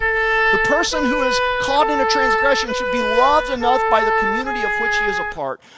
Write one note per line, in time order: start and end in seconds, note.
0.00 0.88 A4
0.91 1.79 B4
1.79 2.67 A4
2.67 3.56 B4
3.60 4.44 A4
4.44 5.34 G#4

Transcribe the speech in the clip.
the person who is caught in a transgression should be loved enough by the community of which he is a part